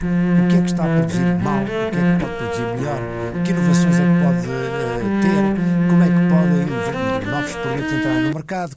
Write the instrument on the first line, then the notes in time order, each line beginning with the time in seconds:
cello
0.01 F3
0.82 E3
1.12 F3
1.40 G3
1.67 A3
1.92 F3
2.22 A#3
2.78 A#2
3.33 F3
4.44 A#3
5.00 G3
5.57 F3
6.68 A#3
6.93 C4
7.24 D4
7.50 A#3
7.78 D#4